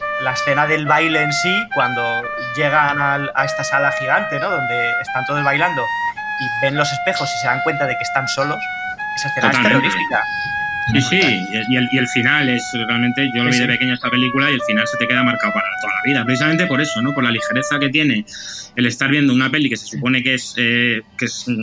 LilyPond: \new Staff \with { instrumentName = "trumpet" } { \time 4/4 \tempo 4 = 107 d''4. e''8 f''4 g''4 | d''2 dis''2 | f''4 g''8 gis''8 ais''4 gis''4 | f''2. fis''4 |
gis''4 ais''4 gis''4. fis''8~ | fis''1~ | fis''4 cis''4 d''4 e''4 | fis''4 e''2 d''4 | }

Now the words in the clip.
la escena del baile en sí, cuando llegan al- a esta sala gigante, ¿no? Donde están todos bailando y ven los espejos y se dan cuenta de que están solos, esa escena Totalmente. es terrorífica. Sí, sí, y el, y el final es realmente, yo lo vi de pequeño esta película y el final se te queda marcado para toda la vida, precisamente por eso, ¿no? Por la ligereza que tiene el estar viendo una peli que se supone que es, eh, que es